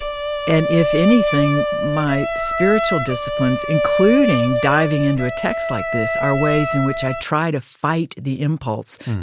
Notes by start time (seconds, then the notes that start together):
0.00 D5
2.08 E5
3.08 D5
5.18 E5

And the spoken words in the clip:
and if anything, my spiritual disciplines, including diving into a text like this, are ways in which I try to fight the impulse mm.